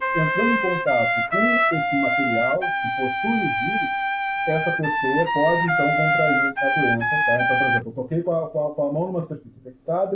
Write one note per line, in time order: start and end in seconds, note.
0.00 0.86 C5
0.86 1.29 F5
1.30 1.72 E5
1.72 2.58 F5
2.60 4.83 G5
4.83 5.25 A5
5.26 5.67 A#5
5.67 6.53 F5
6.55 6.98 G5
6.99 7.38 G#5
7.38 7.81 G5